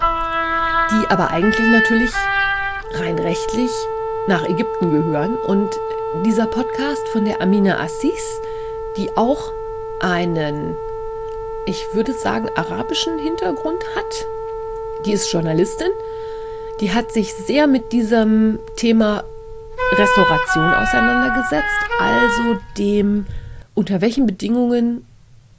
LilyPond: \new Staff \with { instrumentName = "oboe" } { \time 4/4 \tempo 4 = 85 e'2 a'4 g'4 | a'1~ | a'1~ | a'1~ |
a'1~ | a'1~ | a'1 | b'4 fis'4. gis'8 ais'4 | }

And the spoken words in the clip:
die aber eigentlich natürlich rein rechtlich nach Ägypten gehören. Und dieser Podcast von der Amina Assis, die auch einen, ich würde sagen, arabischen Hintergrund hat, die ist Journalistin, die hat sich sehr mit diesem Thema Restauration auseinandergesetzt, also dem, unter welchen Bedingungen